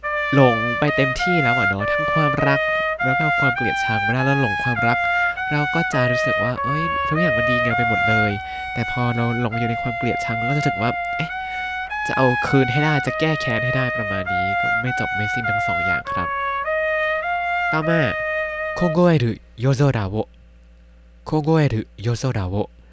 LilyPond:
\new Staff \with { instrumentName = "trumpet" } { \time 4/4 \tempo 4 = 101 d''4. dis''8 f''4 d''4 | dis''4 f''4 g''4 gis''4 | f''4 fis''4 dis''4 cis''4 | dis''4 f''4 fis''2 |
f''2. fis''4 | gis''4 fis''4 dis''2 | f''4 fis''4 f''4 cis''4 | dis''4 f''4 dis''2 | }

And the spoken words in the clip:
หลงไปเต็มที่แล้วอะเนาะทั้งความรักแล้วก็ความเกลียดชังเวลาเราหลงความรักเราก็จะรู้สึกว่า เอ้ย ทุกอย่างมันดีงามไปหมดเลยแต่พอเราหลงอยู่ในความเกลียดชังเราก็จะรู้สึกว่า เอ๊ะจะเอาคืนให้ได้ จะแก้แค้นให้ได้ประมาณนี้ ก็ไม่จบไม่สิ้นทั้งสองอย่างครับต่อมา凍える夜空を 凍える夜空を